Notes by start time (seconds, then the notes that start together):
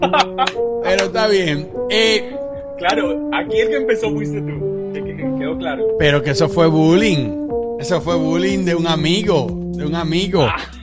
0.00 F#3
0.54 A#3
1.12 F#3
1.74 B3
2.30 C#4
2.89 D4
3.47 A3
4.03 D3
4.59 G3
5.20 C4
5.76 A3
6.32 G3
6.93 D4
7.48 A#3
8.09 C4
8.62 F3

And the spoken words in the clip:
pero, está bien. Eh, Claro, aquí el que empezó fuiste tú. Quedó claro. Pero que eso fue bullying. Eso fue bullying de un amigo. De un amigo.